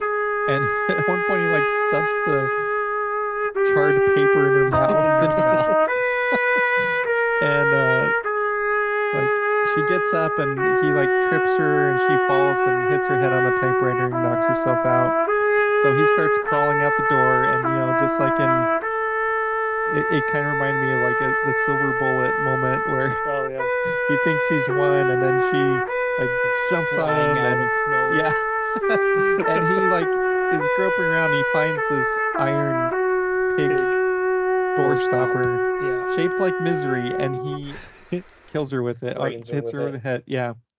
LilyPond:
\new Staff \with { instrumentName = "trumpet" } { \time 4/4 \tempo 4 = 51 gis'2. g'4 | dis'4 b'4 ais'4 gis'4~ | gis'4 fis'2. | e'4 gis'4 a'4 e'4 |
a'1 | b'4 fis'4 b'4 a'4~ | a'8 g'8 a'8 fis'8 b'4 a'8 e'8 | fis'1 | }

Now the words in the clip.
And at one point, he like stuffs the charred paper in her mouth, in her mouth. and uh, like she gets up, and he like trips her, and she falls and hits her head on the typewriter and knocks herself out. So he starts crawling out the door, and you know, just like in it, it kind of reminded me of like a, the silver bullet moment where Oh yeah. he thinks he's won and then she like jumps on him out and of nowhere. yeah and he like is groping around and he finds this iron pig, Big. door Door stop. stopper yeah. shaped like misery and he kills her with it or Brains her hits with her over the head yeah